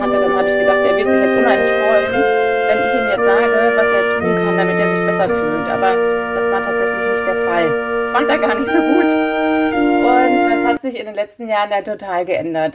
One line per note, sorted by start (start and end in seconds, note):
0.00 1.05 B3
0.00 2.10 G4
0.00 1.04 D5
0.00 1.05 D5
1.04 1.55 C4
1.04 3.16 C5
1.04 2.09 D#5
1.55 2.07 A#3
2.10 3.14 A3
2.10 8.68 F4
2.10 3.17 F5
3.14 4.19 A#3
3.14 4.21 A#4
3.14 4.20 D5
4.20 5.25 F3
4.20 5.24 A4
4.20 5.25 D#5
5.24 8.66 A#3
5.24 10.77 A#4
5.24 8.66 D5
8.66 9.71 D#4
8.66 9.72 D#4
8.66 9.71 G5
9.71 10.77 D4
9.71 10.77 F4
9.71 10.77 F5